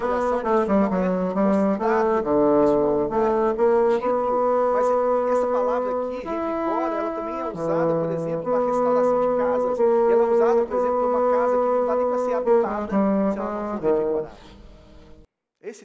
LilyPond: \new Staff \with { instrumentName = "bassoon" } { \time 4/4 \tempo 4 = 135 b4 a8 g8 fis4 g4 | a4 d2 a4 | ais4 b2.~ | b2 e'2~ |
e'4 e2 b4~ | b2 ais2 | b1 | ais8 gis8 g4 gis4 dis4 | }